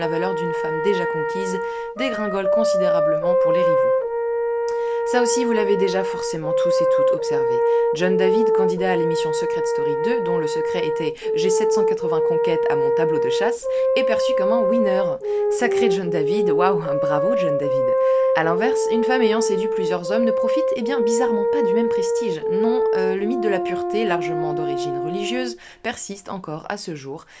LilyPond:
\new Staff \with { instrumentName = "horn" } { \time 4/4 \tempo 4 = 75 ais'2~ ais'8 dis''8 d''4 | c''4 ais'2. | c''4 ais'4 a'4 ais'4~ | ais'2 a'4 ais'4~ |
ais'4 c''2 gis'8 g'8 | gis'4 cis''4 c''4 a'4~ | a'4 c''4 ais'2 | a'4 f'2. | }